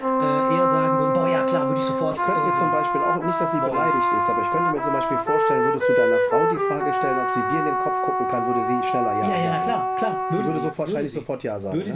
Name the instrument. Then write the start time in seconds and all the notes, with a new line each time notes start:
trombone
0.00 C4
2.17 F4
3.20 E4
3.73 F4
4.76 E4
5.26 A4
5.80 B4
6.30 A4
6.56 G4
6.79 F#4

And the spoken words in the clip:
äh, eher sagen würden, boah ja klar, würde ich sofort. Ich könnte äh, mir zum Beispiel auch, nicht, dass sie wollen. beleidigt ist, aber ich könnte mir zum Beispiel vorstellen, würdest du deiner Frau die Frage stellen, ob sie dir in den Kopf gucken kann, würde sie schneller Ja Ja, ja, na sagen. klar, klar. Die würde sie, so wahrscheinlich sofort Ja sagen, Würde ne?